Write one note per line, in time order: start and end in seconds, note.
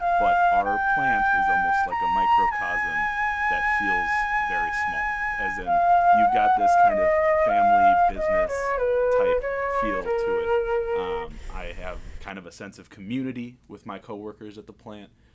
0.00 0.62 F5
0.64 1.89 G5
1.89 2.50 A#5
2.50 5.62 G#5
5.65 6.27 F5
6.27 6.58 F#5
6.59 6.89 F5
6.89 7.48 D#5
7.48 8.11 F5
8.15 8.47 D#5
8.47 8.78 C#5
8.78 9.40 B4
9.41 10.03 C#5
10.04 11.29 A#4